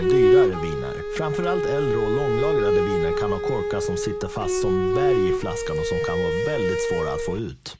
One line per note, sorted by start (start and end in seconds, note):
0.00 0.49 F#4
0.52 4.41 G#4
4.41 5.39 F#4
5.41 7.38 A#4